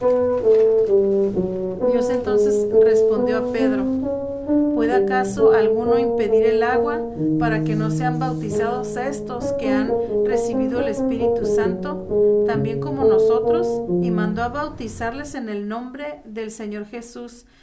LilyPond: \new Staff \with { instrumentName = "tuba" } { \time 4/4 \tempo 4 = 134 b4 a4 g4 fis4 | b4 gis4 a4 b4 | c'4 cis'4 d'4 g4 | a4 ais4 a4 ais4 |
dis2. gis4~ | gis4 cis'8 c'8 ais8 gis8 ais8 c'8 | cis'8 c'8 ais8 gis8 fis4 gis4 | cis4 a4 ais4 f4 | }